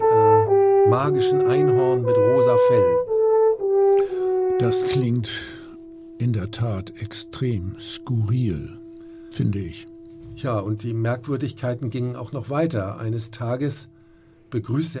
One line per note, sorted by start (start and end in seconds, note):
0.00 0.47 A4
0.47 0.98 G4
1.03 2.03 F#4
2.03 3.05 B4
3.07 3.58 A4
3.59 4.08 G4
4.08 5.09 F#4
5.09 14.75 E4